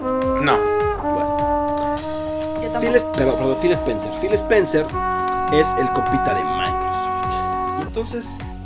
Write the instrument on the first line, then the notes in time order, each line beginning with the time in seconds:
trombone
0.00 C4
0.47 G#4
1.01 D4
1.99 D#4
4.92 F#4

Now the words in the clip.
No. Bueno, yo Phil, perdón, perdón, Phil Spencer. Phil Spencer es el compita de Microsoft. Y entonces